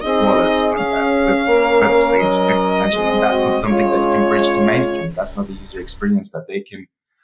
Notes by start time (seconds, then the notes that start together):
0.00 C4 D#4 G#4 D#5
0.75 C#4 F5
1.46 A#3 A#4
2.18 F#3 D#5
2.90 G#3 C4 G#4
3.27 F#4
3.62 C#3 G#3 F4 C#5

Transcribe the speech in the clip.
wallet on uh, web web extension, and that's not something that you can bridge to mainstream. That's not the user experience that they can